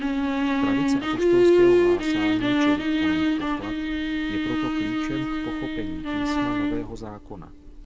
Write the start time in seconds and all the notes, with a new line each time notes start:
0.00 C#4
1.01 D#4
1.17 F4
2.00 D#4
2.41 D4
2.78 D#4
3.40 D4
3.62 D#4
6.04 D4